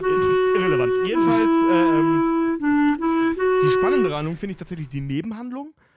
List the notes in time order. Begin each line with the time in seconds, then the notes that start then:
0.00 F#4
1.10 E4
2.58 D4
2.98 E4
3.35 F#4